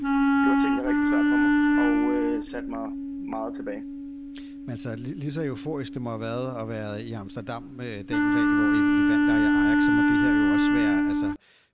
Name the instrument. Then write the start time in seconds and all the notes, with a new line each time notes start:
clarinet
0.00 C#4
0.82 D4
2.43 C#4
8.10 D4